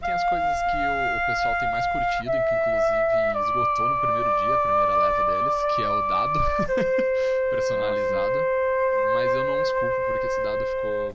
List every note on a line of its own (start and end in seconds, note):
0.01 2.23 F5
2.26 3.33 E5
3.33 6.67 D5
6.67 11.12 C5